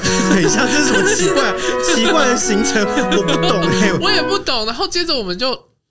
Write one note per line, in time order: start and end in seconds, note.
0.00 0.42 F#3
0.00 0.20 F#4
0.00 0.38 A#4
0.00 0.40 C#5
0.20 0.40 E4
0.38 1.19 B2
0.38 1.19 D#4
0.38 1.18 F#4
0.38 1.20 B4
1.19 1.59 A#3
1.19 1.99 F#4
1.19 1.60 C#5
1.19 1.58 E5
1.58 1.81 B3
1.58 2.38 B4
1.58 1.98 D#5
1.82 2.00 A#3
2.00 2.40 G#3
2.00 2.42 B3
2.00 2.40 E5
2.38 2.79 A#3
2.38 2.81 C#4
2.38 2.78 F#4
2.38 2.80 F#5
2.78 2.99 G#3
2.78 3.19 B3
2.78 3.58 B4
2.78 3.00 E5
3.00 3.21 F#3
3.00 3.19 D#5
3.19 3.61 E3
3.19 3.59 G#4
3.19 3.99 C#5
3.59 4.00 F#3
3.59 3.79 F#4
3.59 4.00 A#4
3.80 4.00 E4
4.00 4.40 B2
4.00 4.40 D#4
4.00 4.40 F#4
4.00 4.41 B4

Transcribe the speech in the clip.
等一下，这是什么奇怪 奇怪的行程？我不懂哎， 我也不懂。然后接着我们就